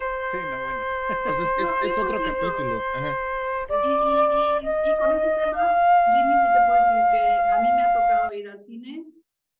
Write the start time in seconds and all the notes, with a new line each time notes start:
0.00 C5
3.68 D5
4.62 D#5
5.53 F5